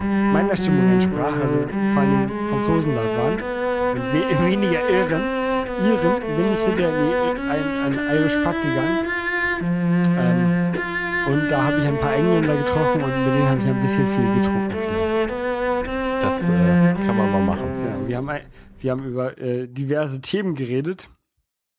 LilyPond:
\new Staff \with { instrumentName = "cello" } { \time 4/4 \tempo 4 = 106 g4 fis4 d4 g4 | gis4 a4 b4 c'4 | b4 c'4 b4 a4 | b4 cis'4 d'4 e'4 |
f'4 f2 f'4 | d'4 a4 b4 c'4 | g2 a4 b4 | c'4 f4 g4 c4 | }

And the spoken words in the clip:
meiner Stimmung entsprach, also vor allen Dingen Franzosen dort waren und we weniger Iren, Iren, bin ich hinterher in die, ein, ein Irish Pub gegangen. Ähm, und da habe ich ein paar Engländer getroffen und mit denen habe ich ein bisschen viel getrunken vielleicht. Das äh, kann man mal machen. Genau, wir haben, wir haben über äh, diverse Themen geredet.